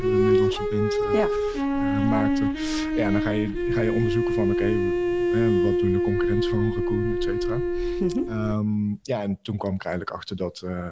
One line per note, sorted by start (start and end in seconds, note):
0.00 0.50 F#4
0.55 1.54 G#4
1.54 2.54 C#4
2.54 3.54 D#4
3.54 8.52 F4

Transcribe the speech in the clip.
een Nederlandse band, eh, Ja. eh, maakte. Ja, en dan ga je, ga je onderzoeken van oké, wat doen de concurrenten van Raccoon, et cetera. mhm. Ehm, ja, en toen kwam ik eigenlijk achter dat,